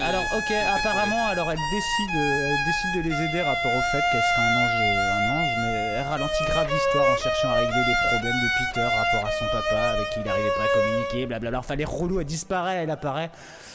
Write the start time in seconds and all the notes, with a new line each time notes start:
0.00 G#5
1.56 A#5
2.07 G#5
3.09 F5
6.16 D#5
6.69 C#5
7.21 D#5
7.71 F5
8.21 F#5
8.74 F5
9.24 D#5
10.26 C#5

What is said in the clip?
Alors, ok, apparemment, alors elle décide, euh, elle décide de les aider rapport au fait qu'elle serait un ange, un ange, mais elle ralentit grave l'histoire en cherchant à régler les problèmes de Peter rapport à son papa avec qui il n'arrivait pas à communiquer, blablabla. Enfin, les relous, elle disparaît, elle apparaît.